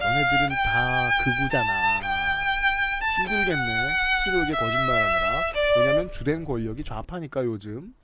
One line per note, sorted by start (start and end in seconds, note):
0.00 0.49 F5
0.49 1.49 G5
1.49 2.00 A5
2.02 3.01 G5
3.01 3.26 A5
3.26 3.50 G5
3.50 4.51 F#5
4.52 5.53 E5
5.54 6.04 D5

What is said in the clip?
너네들은 다 극우잖아. 힘들겠네. 스스로에게 거짓말하느라. 왜냐면 주된 권력이 좌파니까 요즘.